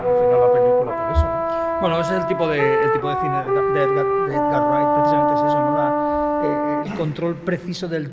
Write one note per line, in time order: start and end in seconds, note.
0.00 0.86 B3
0.88 2.57 E4
2.57 3.00 A4
3.01 3.44 F#4
3.46 4.31 G4
4.31 6.88 D4